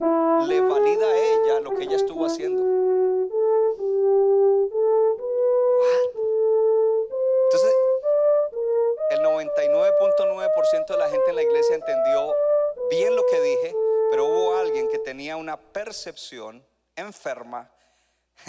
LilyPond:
\new Staff \with { instrumentName = "horn" } { \time 4/4 \tempo 4 = 127 e'4 fis'8 gis'8 a'4. g'16 fis'16 | g'8 e'8 fis'2 a'4 | g'2 a'4 b'4~ | b'4 a'2 c''4~ |
c''4 d''4 ais'4 dis''4 | d''2 dis''4 d''8 c''8 | ais'4 e''4 d''4 b'4~ | b'4 a'2. | }